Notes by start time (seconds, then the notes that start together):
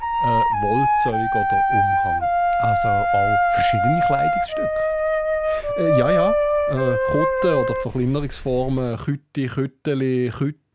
0.00 A#5
0.53 G#5
1.11 G5
2.20 F5
4.48 D#5
5.62 D5
6.76 C5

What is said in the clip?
äh, Wollzeug oder Umhang. Also auch verschiedene Kleidungsstücke? Äh, ja, ja. Äh, Kutte oder Verkleinerungsformen, Kütti, Kütteli, Kütti,